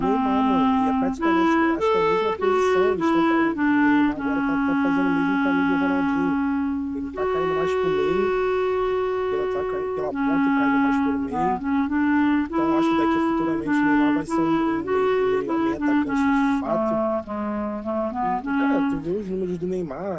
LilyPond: \new Staff \with { instrumentName = "clarinet" } { \time 4/4 \tempo 4 = 101 c'2 e'4 a'4 | fis'4 e'4 d'4 cis'4~ | cis'1 | fis'1~ |
fis'4 cis'2 b8 cis'8 | d'4 e'2 d'4 | e'4 fis'4 e'8 d'8 cis'4 | a4 gis4 a8 b8 cis'4 | }